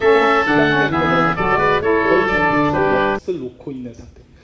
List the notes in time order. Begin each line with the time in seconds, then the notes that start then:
0.00 A3 C#4 A4 E5
0.45 D3 D4 F#5
0.68 C#4
0.88 E3 B3 G#4 E5
1.36 F#3 F#4 A4 D5
1.56 G#3 B4
1.80 A3 E4 A4 C#5
2.03 G3
2.25 F#3 D4 D5
2.49 D3
2.72 G3 G4 B4